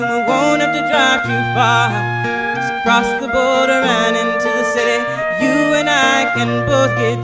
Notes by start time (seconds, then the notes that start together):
0.00 F5
1.28 G5
1.92 G#5
2.56 G5
3.27 F5
3.87 D5
5.16 D#5
5.79 F5
6.46 D5